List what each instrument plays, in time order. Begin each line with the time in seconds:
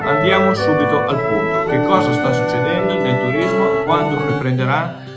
0.00 tuba A3, trombone A4, horn C#5, trumpet E5
0.29 trombone G4
0.56 tuba B3, trombone F#4, horn B4, trumpet D5
1.11 tuba C#4, trombone E4, horn A4, trumpet E5
1.67 trombone D4, tuba D4, trumpet F#5
2.21 tuba B3, horn B4
2.77 tuba G3, trumpet E5
3.31 tuba A3, trombone C#4, horn A4
3.86 tuba D3, trombone D4, trumpet F#5
4.18 trombone C#4